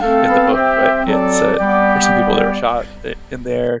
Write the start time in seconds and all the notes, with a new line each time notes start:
0.00 A3 C4 A4 F5
0.27 B3
0.52 C4 G4 E5
1.05 F#3 A4 D5
1.58 G3 B3 G4